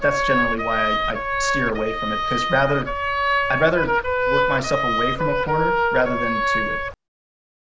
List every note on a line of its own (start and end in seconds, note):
0.00 0.57 C#5
0.57 1.14 D#5
1.14 1.72 C#5
1.74 2.85 D#5
2.85 3.72 C#5
3.74 3.87 B4
3.87 4.01 A#4
4.03 4.61 B4
4.63 5.18 D#5
5.18 5.47 B4
5.47 6.04 A#4
6.04 6.91 C#5